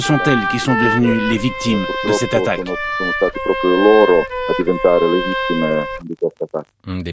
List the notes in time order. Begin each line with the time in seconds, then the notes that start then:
0.01 G4
0.66 A4
1.03 B4
1.35 C5
2.65 D5
3.33 C5
4.29 B4
4.66 C5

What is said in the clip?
sont elles qui sont devenues les victimes de cette attaque. Des